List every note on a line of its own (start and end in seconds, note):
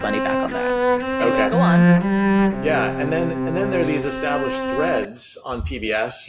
0.00 0.49 C4
0.51 1.00 B3
1.00 1.51 C4
1.51 2.01 F3
2.01 2.51 G3
2.52 4.03 C3
4.03 5.04 C4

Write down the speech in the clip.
money back on that. Anyway, Okay. go on. Yeah, and then and then there are these established threads on PBS.